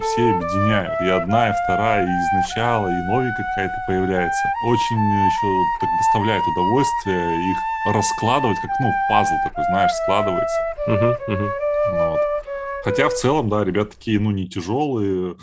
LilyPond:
\new Staff \with { instrumentName = "flute" } { \time 4/4 \tempo 4 = 145 a'4 d''4 e''4 f''4~ | f''4 g''4 fis''2~ | fis''2 g''4 ais''4 | a''4 ais''4 a''4 ais''4~ |
ais''4 a''2.~ | a''4 g''2 f''4 | e''2 d''4 cis''4 | d''2 cis''4 b'4 | }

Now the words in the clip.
все объединяют. И одна, и вторая, и изначала, и новенькая какая-то появляется. Очень еще так доставляет удовольствие их раскладывать, как, ну, пазл такой, знаешь, складывается. Uh-huh, uh-huh. Вот. Хотя в целом, да, ребят такие, ну, не тяжелые.